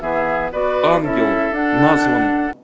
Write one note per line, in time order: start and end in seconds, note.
0.00 0.51 E3
0.00 0.52 B3
0.00 0.51 G#4
0.00 0.50 E5
0.51 1.01 B3
0.51 1.02 F#4
0.51 1.02 B4
0.51 1.02 D5
1.01 1.50 C#4
1.01 1.53 E4
1.01 2.53 A4
1.01 1.53 E5
1.50 2.51 D4
1.50 2.53 D4
1.50 2.53 F#5